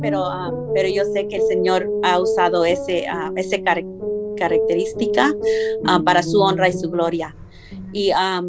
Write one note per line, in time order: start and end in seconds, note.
0.00 0.16 D4
0.16 0.39 C#4
0.45 0.67 B3
0.67 0.88 A3
0.88 1.32 G#3
1.35 1.78 A3
1.78 2.20 G#3
2.20 2.65 A3
2.68 3.10 C#4
3.10 3.99 F#3
3.99 4.44 G#3
4.48 4.93 A3
4.94 5.39 G#3
5.40 5.80 A3
5.80 6.23 D#3
6.23 6.68 E3
6.71 7.16 F#3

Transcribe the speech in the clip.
Pero, pero yo sé que el Señor ha usado ese, uh, ese característica para su honra y su gloria. Y